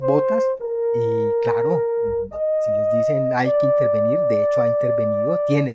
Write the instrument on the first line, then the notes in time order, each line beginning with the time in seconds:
horn
0.00 C5
0.60 A#4
2.31 D#5
3.44 D5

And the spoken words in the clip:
botas y claro, si les dicen hay que intervenir, de hecho ha intervenido, tiene